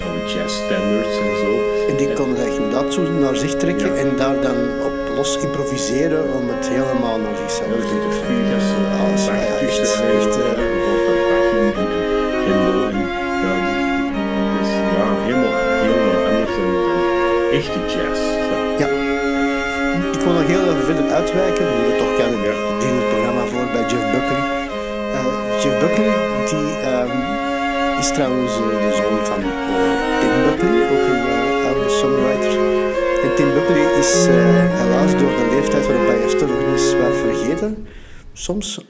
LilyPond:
<<
  \new Staff \with { instrumentName = "violin" } { \time 4/4 \tempo 4 = 51 dis''2 f''2~ | f''2. dis''4~ | dis''4 cis''4 dis''4 f''4 | dis''4 f''8 dis''8 cis''4 dis''4 |
f''4 dis''2. | f''4 dis''2 f''4 | dis''4 fis''4 f''4 dis''4 | cis''2 c''4 cis''4 | }
  \new Staff \with { instrumentName = "violin" } { \time 4/4 c''2 cis''2~ | cis''1 | c''4 ais'4 gis'8 fis'8 f'4 | ais'4 c''4 ais'4 gis'4~ |
gis'4 g'4 gis'4 c''4 | cis''4 c''2 cis''4 | c''4 ais'4 gis'8 cis''4 c''8~ | c''8 ais'8 gis'8 ais'4 gis'4. | }
  \new Staff \with { instrumentName = "viola" } { \time 4/4 gis'1~ | gis'2 ais'2 | gis'4 f'4 dis'4 cis'4~ | cis'4 c'4 f'4 dis'4 |
cis'4 dis'2 gis'4~ | gis'1~ | gis'4 cis'8 dis'8 f'16 fis'16 gis'4 fis'8 | f'4. dis'4 f'16 fis'16 f'4 | }
  \new Staff \with { instrumentName = "cello" } { \time 4/4 gis2 cis'2~ | cis'4. c'8 ais8 gis8 g4 | gis4 ais4 c'4 cis'4 | g4 a4 ais4 c'4 |
cis'2 c'4 gis4 | cis'4 gis2 cis'4 | gis4 ais8 c'8 cis'4 gis4 | ais4 f8 fis8 gis4 cis4 | }
>>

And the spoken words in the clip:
oude jazz standards en zo. en die kon echt inderdaad zo naar zich trekken Ja. en daar dan op los improviseren om het helemaal naar zichzelf Ja, er te zitten trekken. fugas eh, Ja, van alles. Bach Ja, ja, tussen. echt, Allee, zo, echt, eh, ja, je hoort er Bach in en, en Hendel. En, ja, dus, dus, ja, helemaal, helemaal anders dan, dan echte jazz, zou ik maar Ja. zeggen. Ik wil nog heel even verder uitwijken, nu dat toch kan, Ja. daar dient het programma voor bij Jeff Buckley. Eh, Jeff Buckley die, ehm, is trouwens eh, de zoon van eh, Tim Buckley, ook een oude songwriter. En Tim Buckley is helaas door de leeftijd waarop hij gestorven is wat vergeten. Soms